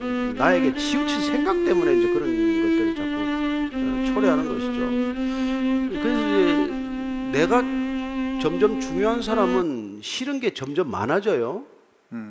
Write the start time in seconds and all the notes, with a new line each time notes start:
0.00 B3
0.35 C4
0.74 D4
1.48 F4
2.24 E4
2.95 D4
3.72 C4
4.44 B3
5.14 C4
5.94 D4
6.68 C4
9.27 B3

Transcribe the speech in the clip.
나에게 치우친 생각 때문에 이제 그런 것들을 자꾸 어, 초래하는 것이죠. 그래서 이제 내가 점점 중요한 사람은 싫은 게 점점 많아져요.